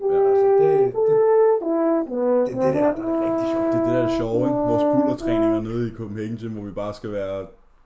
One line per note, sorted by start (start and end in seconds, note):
0.00 0.90 G4
0.94 1.61 A4
1.61 2.06 E4
2.06 2.51 B3
2.52 2.73 C4
2.73 2.93 D4
2.93 4.28 E4
4.32 5.20 D4
5.20 5.65 E4